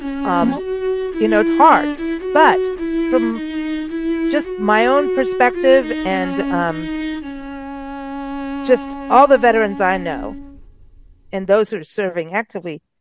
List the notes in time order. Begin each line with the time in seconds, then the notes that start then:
0.00 C#4
0.56 F#4
1.13 E4
1.68 D4
1.98 E4
2.20 F#4
2.78 E4
3.33 D#4
3.89 E4
4.44 F#4
5.54 F4
5.81 D#4
6.08 C#4
6.69 D#4
7.21 C#4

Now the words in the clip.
Um, mm-hmm. you know, it's hard, but from just my own perspective and, um, just all the veterans I know and those who are serving actively,